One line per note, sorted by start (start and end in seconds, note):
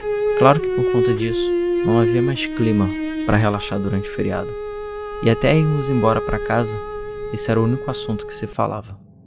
0.00 0.58 G#4
0.58 1.17 F#4
1.18 2.34 F4
2.34 3.51 D#4
3.53 8.53 G#4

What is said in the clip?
Claro que por conta disso, não havia mais clima para relaxar durante o feriado. E até irmos embora para casa, esse era o único assunto que se falava.